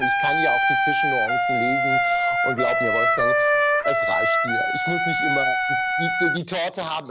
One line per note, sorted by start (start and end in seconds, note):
0.00 1.28 G5
1.28 2.55 F5
2.57 3.17 E5
3.17 3.82 D5
3.83 4.47 E5
4.47 6.37 F#5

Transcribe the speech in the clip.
Ich kann ja auch die Zwischennuancen lesen und glaub mir, Wolfgang, es reicht mir. Ich muss nicht immer die, die, die, Torte haben.